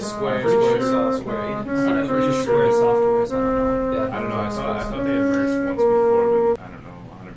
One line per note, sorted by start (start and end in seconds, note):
0.00 0.41 G#3
0.42 0.78 A#3
0.78 1.19 C4
1.26 1.64 G#3
1.64 2.05 C#4
2.06 2.45 C4
2.45 3.27 A#3
3.28 4.11 C4
4.12 4.94 G#3
4.94 5.75 C#4
5.75 6.56 A#3